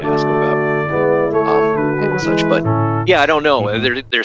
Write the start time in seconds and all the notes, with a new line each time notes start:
0.00 D3 A3 F#4 D5
0.86 B3 E4
0.92 G#3
1.31 A3 C#5
1.75 D3 F#4 B4
1.99 G#3
2.12 F#3
2.21 E3 G#3 E4
2.63 A2 C#4 A4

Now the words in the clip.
to ask them about um, and such, but yeah, I don't know. Mhm. They're they're